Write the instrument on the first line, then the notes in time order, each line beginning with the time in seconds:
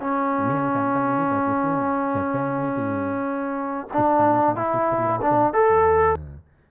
trombone
0.00 C#4
3.93 D4
4.55 E4
5.21 D4
5.53 A4